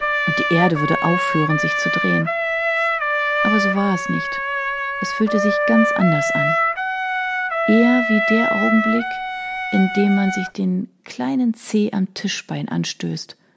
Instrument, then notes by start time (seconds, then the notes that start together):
trumpet
0.00 D5
0.74 C#5
1.48 D5
2.25 E5
2.99 D5
3.75 C#5
5.26 D5
5.99 E5
6.75 F#5
7.50 E5
8.99 F#5